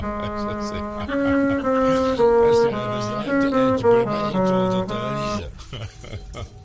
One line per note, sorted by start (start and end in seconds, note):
0.01 1.07 G#3
1.07 1.61 C#4
1.62 2.16 C4
2.16 2.70 A#3
2.70 3.24 G#3
3.25 3.51 C#4
3.51 3.78 C4
3.82 4.04 A#3
4.04 4.31 G#3
4.32 4.86 F#3
4.87 5.40 G#3